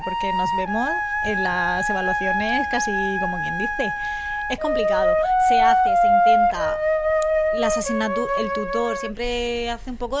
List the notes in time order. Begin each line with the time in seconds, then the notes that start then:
0.00 A#5
0.65 G#5
4.57 D#5
5.23 F#5
5.87 F5
6.55 D#5
7.83 C#5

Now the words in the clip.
porque nos vemos en las evaluaciones casi como quien dice. Es complicado. Se hace, se intenta, las asignaturas, el tutor siempre hace un poco